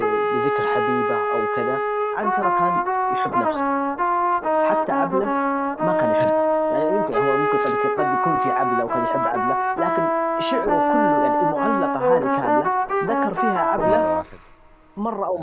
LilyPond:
\new Staff \with { instrumentName = "trombone" } { \time 4/4 \tempo 4 = 135 gis'1~ | gis'4 fis'8 f'4 fis'4 f'16 dis'16 | cis'4 f'4 dis'4 cis'8 c'16 cis'16~ | cis'4 dis'2. |
gis'2 fis'2 | e'4 fis'4 e'2 | d'2 cis'4 b8 cis'8 | d'8 fis'8 g'8 cis'8 fis'8 e'8 dis'4 | }